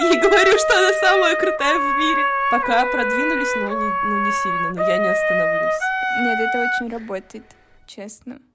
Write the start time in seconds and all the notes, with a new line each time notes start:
0.00 E5
0.54 D#5
1.58 C#5
2.63 B4
3.68 C#5
4.77 D#5
5.80 F#5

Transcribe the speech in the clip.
ей говорю, что она самая крутая в мире. Пока продвинулись, но не, но не сильно, но я не остановлюсь. Нет, это очень работает, честно.